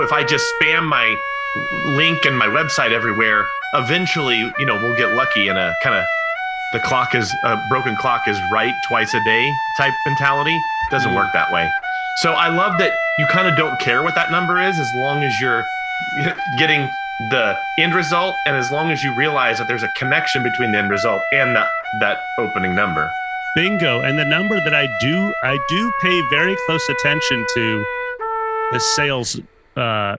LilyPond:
\new Staff \with { instrumentName = "trumpet" } { \time 4/4 \tempo 4 = 66 ais'4 cis''2. | fis''4 d''4 e''4 fis''4 | g''2 a''2 | g''4 fis''4 e''4 fis''4 |
g''4 fis''4 g''2~ | g''2 fis''4 e''4 | fis''2 e''2 | cis''4 b'2 a'4 | }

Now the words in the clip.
if I just spam my link and my website everywhere, eventually, you know, we'll get lucky in a kind of the clock is a broken clock is right twice a day type mentality. Doesn't mm. work that way. So I love that you kind of don't care what that number is as long as you're getting the end result and as long as you realize that there's a connection between the end result and that that opening number. Bingo. And the number that I do, I do pay very close attention to the sales uh,